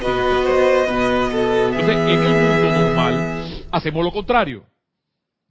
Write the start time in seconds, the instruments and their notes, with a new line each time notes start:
0.00 cello B3, viola F#4, violin B4 D#5
0.44 violin C5
0.86 cello B2, viola B3, violin B4
1.31 violin A4
1.71 cello E3, violin G#4 E5